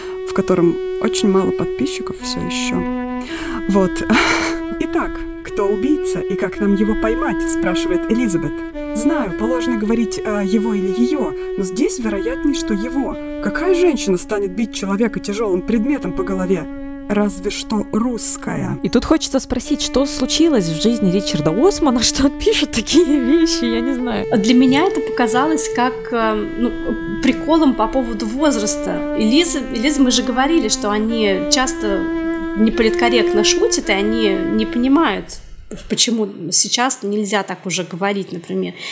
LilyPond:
\new Staff \with { instrumentName = "viola" } { \time 4/4 \tempo 4 = 55 fis'2 b4 e'4~ | e'4 fis'4 e'2 | d'8 e'8 fis'2 e'4 | d'4 cis'2.~ |
cis'2 d'2~ | d'4 e'4 a'2 | e'2 d'4 c'4~ | c'8 d'8 e'4 f'4 e'4 | }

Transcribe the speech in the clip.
в котором очень мало подписчиков все еще. Вот. Итак, кто убийца и как нам его поймать? спрашивает Элизабет. Знаю, положено говорить э, его или ее, но здесь вероятнее, что его. Какая женщина станет бить человека тяжелым предметом по голове? Разве что русская. И тут хочется спросить, что случилось в жизни Ричарда Османа, что он пишет такие вещи, я не знаю. Для меня это показалось как э, ну, приколом по поводу возраста. Элиза, Элиза, мы же говорили, что они часто неполиткорректно шутят, и они не понимают, почему сейчас нельзя так уже говорить, например.